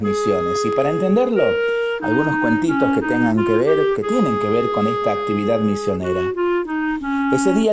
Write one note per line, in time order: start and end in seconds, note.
0.02 1.33 G#4
1.33 2.00 A#4
2.00 2.67 D#4
2.67 3.00 C#4
3.00 3.33 D#4
3.34 3.64 F4
3.64 3.97 G4
4.00 6.00 G#4
6.01 6.34 F#4
6.34 6.65 F4
6.65 6.98 D#4
6.99 7.65 C#4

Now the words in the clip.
misiones. Y para entenderlo, algunos cuentitos que tengan que ver, que tienen que ver con esta actividad misionera. Ese día